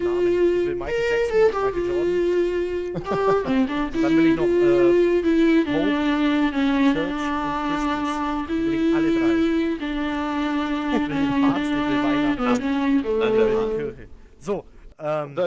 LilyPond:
\new Staff \with { instrumentName = "viola" } { \time 4/4 \tempo 4 = 138 f'2 ais'4 a'8 g'8 | f'2. g'4 | c'8 d'8 e'4 f'2 | e'4 d'2 cis'4 |
d'2.~ d'8 e'8~ | e'2~ e'8 d'4.~ | d'4. cis'4 d'4.~ | d'8 b8 cis'4 a2 | }